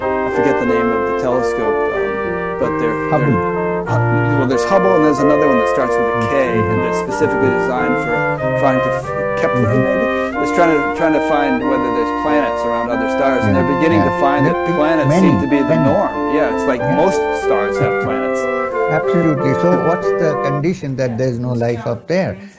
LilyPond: <<
  \new Staff \with { instrumentName = "trumpet" } { \time 4/4 \tempo 4 = 93 c''2 d''2 | c''2 ais'4 d''4 | dis''4 d''4 c''4 ais'4 | f''4 dis''4 d''4 dis''4 |
f''4 g''4 ais''2 | g''4 a''4. g''8 a''4~ | a''2 g''4. f''8 | e''4 f''8 e''8 d''2 | }
  \new Staff \with { instrumentName = "horn" } { \time 4/4 g'4 f'2 ais'4~ | ais'4 a'4 f'4 ais'4 | c''4 ais'4 a'4 g'4 | a'8 b'8 c''4 b'4 c''4 |
ais'2. d''4 | c''1 | e''4 a'4 d''8. c''16 b'4 | c''2. b'4 | }
  \new Staff \with { instrumentName = "trombone" } { \time 4/4 dis'8 d'8 c'4 ais8 d'8 g'4~ | g'4 f'8 dis'8 d'4 f'4~ | f'2~ f'8 dis'8 d'4 | c'8 d'8 dis'8 f'8 g'2 |
f'4 dis'4 f'2 | e'4 f'2. | e'4 f'8 e'8 d'4 g'4~ | g'4 f'8 g'8 a'4 g'8 f'8 | }
  \new Staff \with { instrumentName = "tuba" } { \time 4/4 c'8 ais8 a4 ais8 a8 g8 f8 | dis4 f4 ais,4 ais4 | a4 ais4 f4 g8 f8 | dis8 d8 c4 g4 c'4 |
d'4 dis'4 d'4 ais4 | c'4 f4 f'4. e'8 | d'8 cis'8 d'8 c'8 b8 a8 g4 | c'8 b8 a8 g8 f4 g4 | }
>>